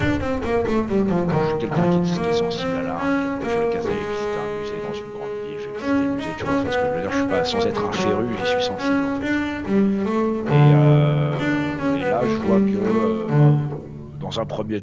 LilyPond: \new Staff \with { instrumentName = "double bass" } { \time 4/4 \tempo 4 = 140 d'8 c'8 ais8 a8 g8 f8 dis4 | f4 ais4 c'4 cis'4 | ais4 gis2.~ | gis4. cis'4 dis'8 cis'8 b8~ |
b8 cis'8 b8 ais8 gis8 fis4 b8~ | b8 cis'4 d'4 g4 a8~ | a8 d2 d'4 cis'8 | b8 a8 g4 a4 d4 | }